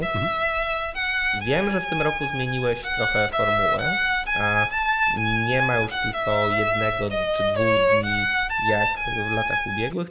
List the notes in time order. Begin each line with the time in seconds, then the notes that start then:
0.02 E5
0.94 F#5
1.40 G#5
2.83 F#5
3.32 E5
3.78 F#5
4.25 G#5
4.70 A5
5.17 G#5
5.90 F#5
6.13 E5
7.10 D#5
7.56 C#5
8.03 F#5
8.49 A5
8.96 G#5